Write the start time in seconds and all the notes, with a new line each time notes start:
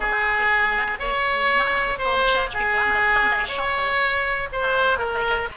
0.00 G#4
0.99 C#5
1.98 C5
2.53 G#4
3.48 C#5
4.52 C5
4.98 A#4